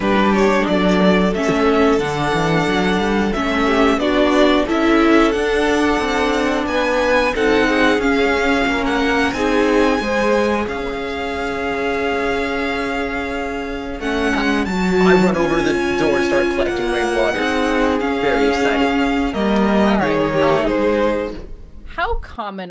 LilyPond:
<<
  \new Staff \with { instrumentName = "violin" } { \time 4/4 \tempo 4 = 90 b'8 cis''8 d''4 e''4 fis''4~ | fis''4 e''4 d''4 e''4 | fis''2 gis''4 fis''4 | f''4~ f''16 fis''8. gis''2 |
f''1~ | f''4 fis''4 a''4 gis''4~ | gis''4 fis''2 f''4~ | f''4 dis''4 cis''4 c''4 | }
  \new Staff \with { instrumentName = "violin" } { \time 4/4 g'4 a'2.~ | a'4. g'8 fis'4 a'4~ | a'2 b'4 a'8 gis'8~ | gis'4 ais'4 gis'4 c''4 |
cis''1~ | cis''1~ | cis''2 gis'2~ | gis'4 ais'4 gis'8 g'8 gis'4 | }
  \new Staff \with { instrumentName = "viola" } { \time 4/4 d'2 cis'4 d'4~ | d'4 cis'4 d'4 e'4 | d'2. dis'4 | cis'2 dis'4 gis'4~ |
gis'1~ | gis'4 cis'4 fis'4 f'4~ | f'2 dis'4 cis'4~ | cis'4 ais4 dis'2 | }
  \new Staff \with { instrumentName = "cello" } { \time 4/4 g4 fis4 a4 d8 e8 | fis8 g8 a4 b4 cis'4 | d'4 c'4 b4 c'4 | cis'4 ais4 c'4 gis4 |
cis'1~ | cis'4 a8 gis8 fis4 cis'4~ | cis'4 ais4 c'4 cis'4~ | cis'4 g4 dis4 gis4 | }
>>